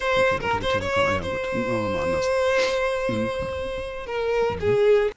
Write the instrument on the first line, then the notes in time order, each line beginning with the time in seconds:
violin
0.00 C5
0.40 A#4
0.62 C5
0.81 C#5
1.22 C5
4.06 A#4
4.60 G#4